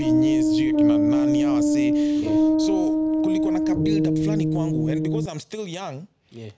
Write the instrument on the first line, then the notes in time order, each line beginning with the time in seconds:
tuba
0.00 D#4
0.73 D4
2.25 D#4
3.75 D#3